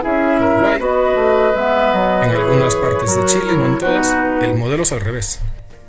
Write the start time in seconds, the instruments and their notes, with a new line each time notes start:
0.00 bassoon C#4, clarinet E4, oboe G#4, flute E5
0.40 oboe A#4
0.78 bassoon B3, clarinet F#4, oboe B4, flute D#5
1.15 bassoon A3
1.54 bassoon G#3, clarinet B3, flute E5
1.92 bassoon F#3, flute D#5
2.27 bassoon E3, clarinet G#4
2.34 flute C#5
3.06 bassoon F#3, clarinet F#4, oboe A#4
3.43 clarinet E4
3.80 bassoon B2, clarinet D#4, oboe F#4, flute B4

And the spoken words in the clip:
y Uruguay, en algunas partes de Chile, no en todas, el modelo es al revés.